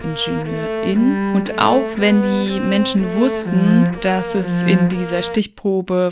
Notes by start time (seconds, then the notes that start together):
0.00 A#3
0.45 A3
0.96 G3
1.47 A3
1.98 B3
2.48 C4
2.99 A3
3.45 F3
3.93 A#3
4.42 F3
4.92 A#3